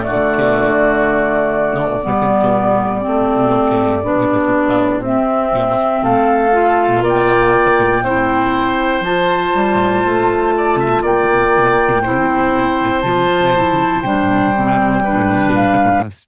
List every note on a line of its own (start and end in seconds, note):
0.00 2.00 A3
0.00 2.04 F#4
0.00 5.02 D5
0.06 2.04 D3
2.02 3.04 G3
2.02 3.01 B3
2.02 6.03 G4
3.01 4.03 A3
3.01 4.01 C4
4.03 4.99 B3
4.03 5.03 D4
4.99 5.99 C4
4.99 6.03 E5
5.05 6.52 C4
6.03 7.00 A3
6.03 7.03 A4
6.03 7.03 F5
6.52 8.02 F4
7.00 8.00 A#3
7.00 8.03 D5
7.08 9.03 G5
8.02 9.00 C4
8.02 9.04 E4
8.02 10.53 C5
9.00 9.50 F3
9.00 12.03 F4
9.00 11.03 A5
9.54 10.04 G3
10.04 11.02 A3
10.57 10.79 D5
10.79 11.02 E5
11.02 12.02 A#3
11.02 12.02 D5
11.02 13.01 G5
12.02 13.04 C4
12.02 13.03 E4
12.02 15.02 C5
13.01 14.04 F3
13.01 13.54 F4
13.01 14.01 A5
13.54 14.04 E4
14.01 16.02 G3
14.01 14.54 D4
14.01 15.51 G5
14.54 15.04 C4
15.04 16.02 D4
15.04 16.02 B4
15.54 16.02 F5